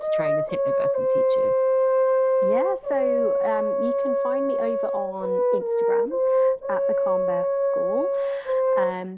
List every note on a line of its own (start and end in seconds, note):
0.00 0.47 D#5
0.48 0.94 C#5
0.94 2.81 C5
2.83 5.17 C#5
5.20 5.60 B4
5.60 6.07 A#4
6.09 6.56 C5
6.61 8.45 C#5
8.45 8.92 C5